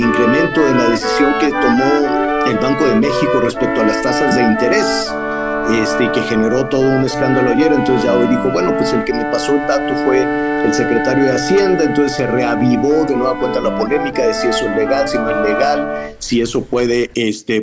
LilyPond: <<
  \new Staff \with { instrumentName = "flute" } { \time 4/4 \tempo 4 = 119 d''4 e''4 fis''4 g''4 | fis''4 e''4 d''4 e''4 | fis''4 e''4 d''2~ | d''4. e''8 fis''2 |
e''2 fis''2~ | fis''1~ | fis''2. e''8 fis''16 g''16 | e''4.~ e''16 d''2~ d''16 | }
  \new Staff \with { instrumentName = "oboe" } { \time 4/4 a'4. b'8 cis''4 d''8 e''8 | a'8 d''8 cis''4 b'4 a'4~ | a'4. g'8 fis'2~ | fis'4. g'8 a'4 b'4~ |
b'4 a'2.~ | a'1~ | a'2 b'4. g'8 | a'4. g'8 fis'2 | }
  \new Staff \with { instrumentName = "clarinet" } { \time 4/4 fis'4 e'4 a'4 d'8 e'8 | fis'16 g'16 a'4 g'8 fis'4 e'4 | d'4 cis'4 a2~ | a2 d'2~ |
d'4 cis'4 d'2~ | d'1~ | d'1~ | d'8 b8 cis'4 a2 | }
  \new Staff \with { instrumentName = "bassoon" } { \time 4/4 d'4 cis'4 b8 a8 b8 cis'8 | d'4 a4 b4 cis'4 | d'4 a4 d2~ | d2 d'8 cis'8 b8 a8 |
g4 a4 d2~ | d1 | d'4. cis'8 b8 a8 g8 e8 | a4 a,4 d2 | }
>>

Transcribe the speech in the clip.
incremento de la decisión que tomó el Banco de México respecto a las tasas de interés? Este, y que generó todo un escándalo ayer. Entonces ya hoy dijo, bueno, pues el que me pasó el dato fue el secretario de Hacienda, entonces se reavivó de nueva cuenta la polémica de si eso es legal, si no es legal, si eso puede este,